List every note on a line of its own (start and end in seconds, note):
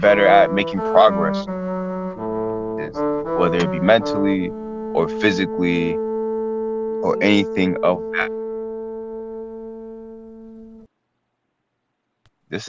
0.02 0.75 E3
0.76 1.07 A3
1.07 1.43 G3
1.46 2.15 F#3
2.15 2.88 A2
2.93 3.23 D3
3.23 3.59 E3
3.59 3.96 F#3
3.99 4.35 D3
4.35 10.86 A3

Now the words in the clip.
better at making progress, is whether it be mentally or physically or Mhm. anything of that. This